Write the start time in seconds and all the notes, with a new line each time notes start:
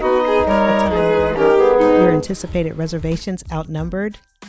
0.00 B3 D#4 F#4 D#5
0.26 G#4
0.46 G3 A#4 C#5
0.90 G#3 G#4 B4
1.35 D#3 C#4 G4 A#4
1.56 B3 G#4
1.77 G#2 D#4